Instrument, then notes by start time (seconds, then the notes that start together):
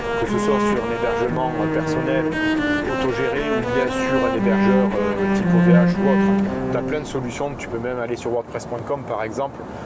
cello
0.00 A#3
0.28 G#3
0.77 A#3
1.30 D#3
2.32 D#4
2.57 D4
2.88 C4
3.09 A#3
3.38 A3
3.63 B3
3.88 C4
4.38 G3
4.93 G#3
5.17 G3
5.43 F3
5.94 G3
6.46 C3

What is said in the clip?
que ce soit sur un hébergement personnel, autogéré ou bien sur un hébergeur euh, type OVH ou autre. Tu as plein de solutions. Tu peux même aller sur WordPress.com par exemple,